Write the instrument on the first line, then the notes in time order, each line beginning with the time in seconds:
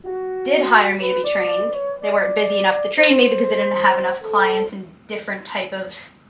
horn
0.04 F#4
1.00 B4
1.24 D5
1.72 C#5
2.01 D5
2.96 C5
4.21 A4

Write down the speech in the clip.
did hire me to be trained, they weren't busy enough to train me because they didn't have enough clients and different type of,